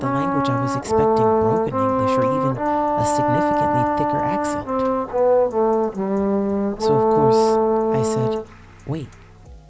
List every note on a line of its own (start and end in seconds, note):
0.00 0.85 C#4
0.86 1.70 A3
1.70 2.55 C4
2.55 4.64 D4
4.64 5.07 C4
5.11 5.50 B3
5.50 5.92 A3
5.92 6.76 G3
6.76 8.45 A3